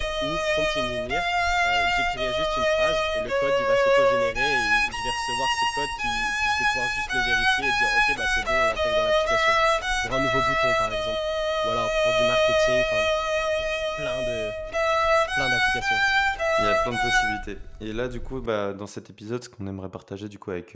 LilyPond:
\new Staff \with { instrumentName = "violin" } { \time 4/4 \tempo 4 = 110 dis''2 f''2 | dis''2 cis''2 | gis''4 ais''2 gis''4~ | gis''4 fis''4 gis''4 fis''8 e''8 |
dis''4 e''4 fis''8 e''4. | dis''1~ | dis''2. e''4 | fis''4 g''4 e''4 fis''4 | }